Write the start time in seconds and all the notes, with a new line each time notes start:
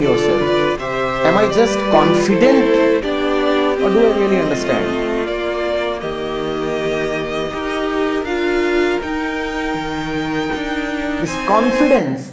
0.00 D3 F4 A4 D5
0.40 B4
0.78 C3 G4 C5 E5
1.48 G3 B4 D5
1.91 F4
2.27 A3 E4 A4 C5
3.01 B3 D4 G4 D5
3.74 C4 D#5
4.49 A3 F4
5.25 A#3 D5
6.00 D#3 G4 D#5
7.50 D#4 G4 A#4
8.22 D4 F4 F5
9.02 D#4 G5
9.74 D#3
10.56 D4
11.25 C4 C5 G#5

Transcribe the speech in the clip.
yourself Am I just confident or do I really understand? This confidence